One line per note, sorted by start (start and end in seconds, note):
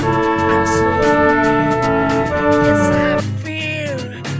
0.00 1.77 A3
0.00 0.98 E4
0.00 3.20 A4
0.00 0.96 C#5
0.97 1.79 D4
0.97 1.33 D5
1.34 2.30 E5
1.77 2.25 A2
1.77 2.26 C#4
2.27 2.75 D3
2.27 3.20 D4
2.27 3.20 D5
2.78 3.20 F#3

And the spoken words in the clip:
I'm so green. Yes, I feel